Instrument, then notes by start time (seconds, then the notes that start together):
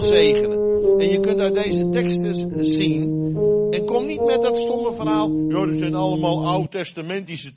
tuba
0.00 G#3
0.82 G3
1.69 F3
2.51 D#3
3.35 G#3
4.17 A#3
5.00 D#3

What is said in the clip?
zegenen. En je kunt uit deze teksten zien, en kom niet met dat stomme verhaal, ja, dat zijn allemaal oud-testamentische